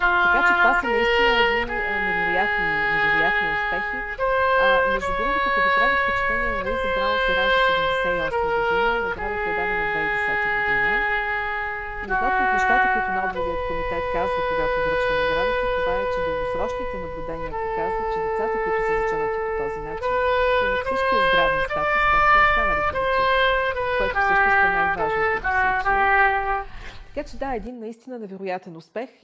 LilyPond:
\new Staff \with { instrumentName = "oboe" } { \time 4/4 \tempo 4 = 72 f'4 ais'4 gis'2~ | gis'4 c''4 cis''2 | c''2 ais'4 gis'4~ | gis'2~ gis'8 fis'4. |
b'1~ | b'4 a'2. | b'4 c''4 d''4. c''8~ | c''8 b'8 g'4 a'8 fis'8 g'4 | }